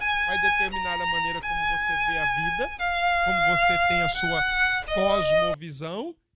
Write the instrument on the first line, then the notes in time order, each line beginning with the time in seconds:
violin
0.00 G#5
0.71 A#5
1.42 G#5
2.78 F5
4.14 F#5
4.87 D#5